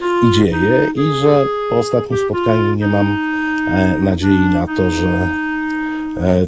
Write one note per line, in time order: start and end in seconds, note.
0.00 0.45 F4
0.50 0.94 D#4
0.94 2.09 G#4
2.09 2.31 G4
2.31 2.78 F4
2.78 4.17 D#4
4.18 4.64 D4
4.64 6.27 D#4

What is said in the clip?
i dzieje i że po ostatnim spotkaniu nie mam e, nadziei na to, że e,